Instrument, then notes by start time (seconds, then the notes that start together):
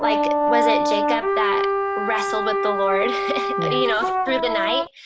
trombone
0.00 D4
1.21 G4
4.00 F#4
4.27 E4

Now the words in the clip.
Like, was it Jacob that wrestled with the Lord, yes. you know, through the night?